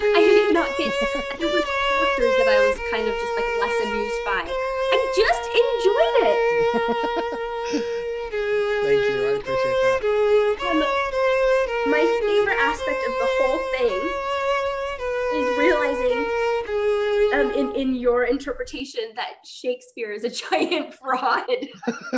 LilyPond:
\new Staff \with { instrumentName = "violin" } { \time 4/4 \tempo 4 = 108 gis'4 cis''4. d''8 cis''4 | c''4 ais'2. | c''4. ais'2~ ais'8~ | ais'2. gis'4~ |
gis'4 c''4 gis'4 cis''4 | c''4 ais'4 gis'8 ais'8 c''4~ | c''4 cis''2 b'4~ | b'4 ais'4 gis'2 | }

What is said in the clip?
I did not get there were characters that I was kind of just like less amused by. I just enjoyed it. Thank you. I appreciate that. Um, my favorite aspect of the whole thing is realizing um, in, in your interpretation that Shakespeare is a giant fraud.